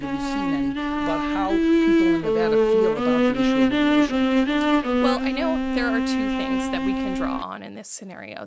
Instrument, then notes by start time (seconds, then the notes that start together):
viola
0.01 C#4
0.75 D4
1.48 E4
2.23 A3
2.96 B3
3.35 C4
3.70 D4
4.09 C4
4.46 D4
4.83 B3
5.17 C4